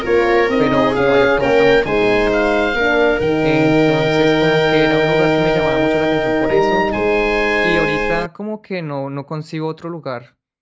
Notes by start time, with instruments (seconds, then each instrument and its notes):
0.00 tuba A#3, horn F4, viola A#4, oboe C#5
0.48 tuba C4, horn D#4, oboe D#5
0.73 viola G#4
0.95 horn C#4, tuba C#4, oboe F5
1.40 tuba A#3, viola A#4, oboe G5
1.83 tuba G#3, horn D#4, viola C5, oboe G#5
2.32 oboe F5
2.73 tuba A#3, horn D4, viola A#4
3.20 tuba D#3, horn D#4, oboe G5
5.57 tuba D#4
6.48 tuba G3, oboe A#5
6.92 tuba G#3, viola C5, oboe G#5